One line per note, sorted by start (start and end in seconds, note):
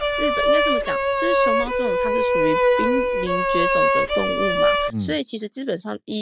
0.00 0.81 D5
0.85 1.66 C#5
1.66 3.26 B4
3.26 4.07 C#5
4.09 4.90 D5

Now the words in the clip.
日本应该这么讲，就是熊猫这种它是属于濒临绝种的动物嘛，所以其实基本上